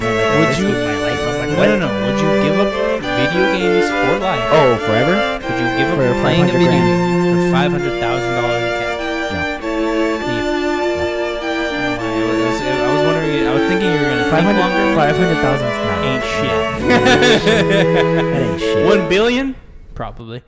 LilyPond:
<<
  \new Staff \with { instrumentName = "violin" } { \time 4/4 \tempo 4 = 100 e''4 fis''2 d''4~ | d''4 g''4 f''4 e''4 | f''4 g''4 a''2~ | a''4 f''2 g''4 |
a''2. g''4 | a''2~ a''8 g''8 fis''4 | g''4 fis''4 e''2 | fis''4 b'2 cis''4 | }
  \new Staff \with { instrumentName = "violin" } { \time 4/4 cis''4 d''4. c''8 b'4~ | b'8 c''8 d''8 b'8 a'8 b'8 cis''4 | d''4 c''2.~ | c''4 d''2. |
cis''4 d''2. | cis''4 d''4 a'2 | b'8 cis''8 d''2 cis''4 | b'8 a'8 gis'2 a'4 | }
  \new Staff \with { instrumentName = "viola" } { \time 4/4 a'2. g'4~ | g'4 d'8 e'8 f'8 g'8 a'4~ | a'4 e'4 f'2~ | f'2. e'8 d'8 |
e'4 f'2 e'8 d'8 | e'4 fis'4 e'4 d'4~ | d'8 e'8 fis'8 d'8 b'4 a'4 | fis'4 e'2. | }
  \new Staff \with { instrumentName = "cello" } { \time 4/4 a4 d'4 d4 g4~ | g8 a8 b8 cis'8 d'4 a4 | d'8 c'8 ais8 a8 g8 f4.~ | f4 ais2. |
a4 d'4 ais2 | a4 d'4 cis'4 d'8 cis'8 | b4 a4 gis4 a4 | d4 e2 a4 | }
>>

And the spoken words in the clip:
meant like I'm Would risking you- my life. I'm like, no, what? no, no. Would you give up video games for life? Oh, forever? Would you give up For playing a video grand. game for five hundred thousand dollars in cash? No. Me either. No. I don't know why. I was I was, wondering. I was thinking you were gonna think longer than that. Five hundred thousand's not Ain't enough. shit. No, that ain't shit. That ain't shit. One billion, probably.